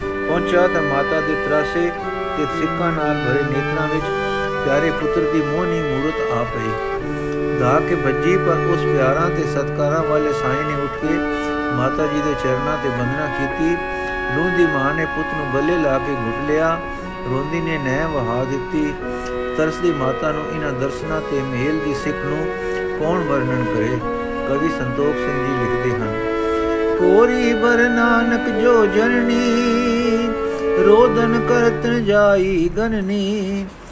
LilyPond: <<
  \new Staff \with { instrumentName = "oboe" } { \time 4/4 \tempo 4 = 60 d''2 e''4 fis''8 g''16 a''16 | g''8 fis''8 e''2 d''4~ | d''2 e''4 fis''4 | gis''1~ |
gis''4 ais''2 dis''4~ | dis''4 cis''2 b'4 | cis''4 d''4 e''4 fis''4~ | fis''4 e''4. d''4. | }
  \new Staff \with { instrumentName = "viola" } { \time 4/4 b'2 cis''4 d''4~ | d''2 cis''4 a'4~ | a'2 cis''4 d''4~ | d''4 cis''2.~ |
cis''2. b'4~ | b'2 ais'4 b'4 | cis''4 b'4 a'2 | b'2 a'2 | }
  \new Staff \with { instrumentName = "cello" } { \time 4/4 d'4 g'2 a'4 | b'4 a'4. g'8 fis'4~ | fis'2 a'2 | b'4 f'8 fis'4. f'4~ |
f'4 fis'2.~ | fis'4 gis'4 fis'4 dis'4 | cis'4 fis'4 e'4 d'4~ | d'2 cis'4 fis'4 | }
  \new Staff \with { instrumentName = "tuba" } { \time 4/4 g2 fis8 e8 d4 | g4 a2 d4~ | d2 a4 d'4 | cis'8 b8 cis'2.~ |
cis'4 fis2 b4 | ais4 gis4 fis4 gis4 | ais4 b4 cis'4 d'8 cis'8 | b8 a8 g4 a4 d4 | }
>>